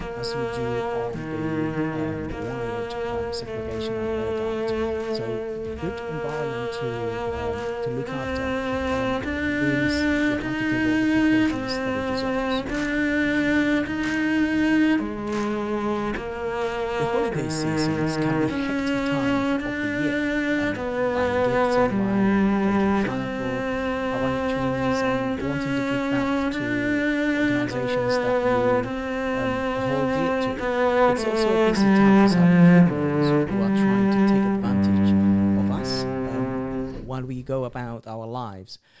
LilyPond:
\new Staff \with { instrumentName = "cello" } { \time 4/4 \tempo 4 = 52 ais4 dis4 ais4 a4~ | a4 ais2 c'4 | d'4 dis'4 c'4 d'4 | dis'4 gis4 ais4 dis4 |
cis'4 d'4 b4 g4 | c'2 cis'4 d'4 | b4 c'4. b8 a8 g8 | f8 d8 g4 g,4 c4 | }